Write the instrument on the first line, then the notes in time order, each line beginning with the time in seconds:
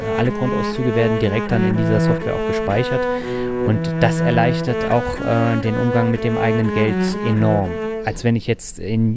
cello
0.00 A3
0.27 G#3
0.74 A3
1.25 G#3
1.50 F#3
1.74 E3
2.20 A3
2.73 B3
3.22 B2
3.71 E3
4.67 A3
4.92 B3
5.17 C#4
5.64 B3
6.16 A3
6.64 G#3
6.88 F#3
7.12 G#3
7.38 E3
7.63 A3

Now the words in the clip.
alle Kontoauszüge werden direkt dann in dieser Software auch gespeichert. Und das erleichtert auch äh, den Umgang mit dem eigenen Geld enorm als wenn ich jetzt in,